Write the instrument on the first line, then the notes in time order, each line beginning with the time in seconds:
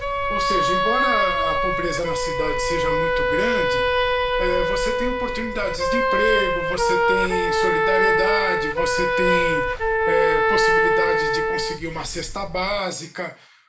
oboe
0.00 C#5
2.03 B4
5.78 C5
6.77 A#4
7.29 A4
8.75 B4
9.79 A4